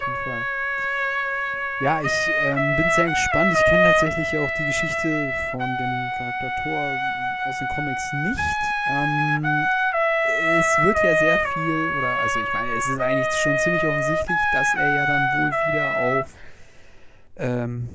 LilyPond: \new Staff \with { instrumentName = "trumpet" } { \time 4/4 \tempo 4 = 118 cis''1 | dis''4 e''4 fis''8 e''8 dis''4 | e''2. fis''4~ | fis''1~ |
fis''8 gis''2 fis''4 e''8~ | e''4. dis''4 cis''4.~ | cis''4. dis''2~ dis''8 | gis''4 fis''4. e''4. | }